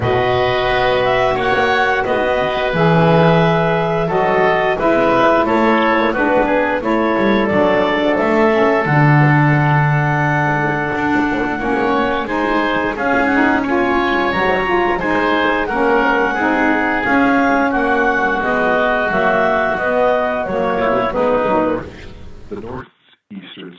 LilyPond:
<<
  \new Staff \with { instrumentName = "clarinet" } { \time 4/4 \tempo 4 = 88 dis''4. e''8 fis''4 dis''4 | e''2 dis''4 e''4 | cis''4 b'4 cis''4 d''4 | e''4 fis''2.~ |
fis''2 gis''4 f''8 fis''8 | gis''4 ais''4 gis''4 fis''4~ | fis''4 f''4 fis''4 dis''4 | e''4 dis''4 cis''4 b'4 | }
  \new Staff \with { instrumentName = "oboe" } { \time 4/4 b'2 cis''4 b'4~ | b'2 a'4 b'4 | a'4 fis'8 gis'8 a'2~ | a'1~ |
a'4 cis''4 c''4 gis'4 | cis''2 c''4 ais'4 | gis'2 fis'2~ | fis'2~ fis'8 e'8 dis'4 | }
  \new Staff \with { instrumentName = "saxophone" } { \time 4/4 fis'1 | gis'2 fis'4 e'4~ | e'4 d'4 e'4 d'4~ | d'8 cis'8 d'2.~ |
d'4 cis'4 dis'4 cis'8 dis'8 | f'4 fis'8 f'8 dis'4 cis'4 | dis'4 cis'2 b4 | ais4 b4 ais4 b8 dis'8 | }
  \new Staff \with { instrumentName = "double bass" } { \time 4/4 b,4 b4 ais4 b4 | e2 fis4 gis4 | a4 b4 a8 g8 fis4 | a4 d2. |
d'4 ais4 gis4 cis'4~ | cis'4 fis4 gis4 ais4 | c'4 cis'4 ais4 gis4 | fis4 b4 fis4 gis8 fis8 | }
>>